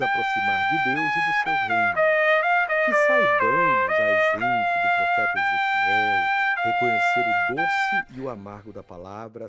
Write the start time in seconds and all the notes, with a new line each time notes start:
0.00 G5
0.96 G#5
1.45 G5
1.69 F5
1.95 D#5
2.42 F5
2.68 D#5
2.91 D5
3.39 C5
3.88 D#5
4.40 F5
5.35 G5
6.56 F5
7.56 G5